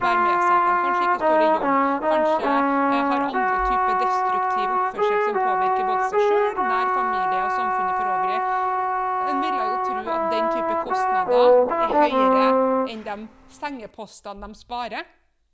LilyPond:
\new Staff \with { instrumentName = "trombone" } { \time 4/4 \tempo 4 = 149 f'2. dis'4 | cis'4 dis'4 cis'2~ | cis'16 fis'2.~ fis'8.~ | fis'16 gis'4 fis'2 gis'8.~ |
gis'16 fis'2.~ fis'8.~ | fis'1~ | fis'4 e'2 fis'4 | b4 e'8 d'8 c'2 | }